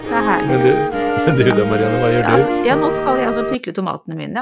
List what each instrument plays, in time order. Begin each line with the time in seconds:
0.00 viola D#4, clarinet G#4
0.06 double bass C4, flute G#5
0.46 double bass A#3, clarinet G4, flute G5
0.69 clarinet G#4
0.91 double bass G#3, viola D4, clarinet A#4, flute F5
1.34 double bass G3, viola D#4, flute D#5
1.60 flute F5
1.79 double bass G#3, clarinet C5
2.23 double bass A#3, viola D4, clarinet A#4
2.46 clarinet F4
2.68 double bass D#3, viola A#3, clarinet G4, flute D#5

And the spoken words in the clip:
Det er herlig. Men du, men du da, Marianne, hva gjør Ja, du? altså, ja, nå skal jeg altså prikle tomatene mine.